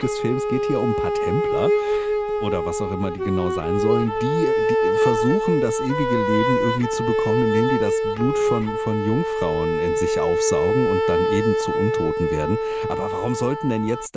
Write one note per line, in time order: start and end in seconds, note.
0.00 3.17 G#4
3.17 3.62 F#4
3.62 4.07 G#4
4.07 5.88 A4
5.88 6.79 B4
6.81 8.17 A4
8.17 8.62 G#4
8.65 14.06 A4